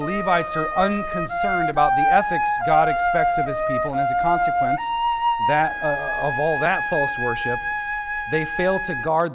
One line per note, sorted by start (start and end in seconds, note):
0.00 1.29 D#5
1.29 1.72 F5
1.75 2.18 G5
2.18 2.60 G#5
2.60 3.45 F5
3.45 3.88 D#5
3.91 4.77 F5
4.77 5.62 A#5
5.62 9.07 G#5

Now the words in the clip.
Levites are unconcerned about the ethics God expects of his people, and as a consequence that, uh, of all that false worship, they fail to guard